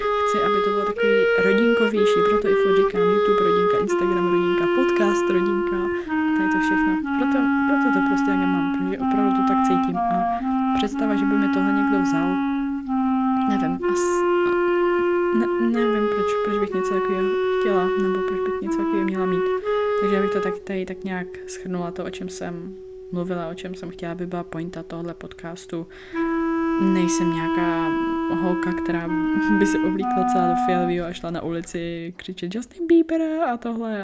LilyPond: \new Staff \with { instrumentName = "clarinet" } { \time 4/4 \tempo 4 = 62 gis'4 ais'4 gis'8 g'8 gis'4 | f'2~ f'16 dis'4 cis'8.~ | cis'4~ cis'16 c'4 ais8 c'8 cis'8.~ | cis'4~ cis'16 c'4 f'4.~ f'16~ |
f'16 gis'4 fis'2 e'8 fis'16~ | fis'16 gis'4 fis'2~ fis'8.~ | fis'2. e'4~ | e'2 dis'4 b4 | }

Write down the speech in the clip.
chci, aby to bylo takový rodinkovější, proto i furt říkám YouTube rodinka, Instagram rodinka, podcast rodinka a tady to všechno. Proto, proto to prostě jak mám, protože opravdu to tak cítím a představa, že by mi tohle někdo vzal, nevím, as, ne, nevím, proč, proč bych něco takového chtěla, nebo proč bych něco takového měla mít. Takže já bych to tak, tady tak nějak schrnula to, o čem jsem mluvila, o čem jsem chtěla, aby byla pointa tohle podcastu. Nejsem nějaká holka, která by se oblíkla celá do fialového a šla na ulici křičet Justin Bieber a tohle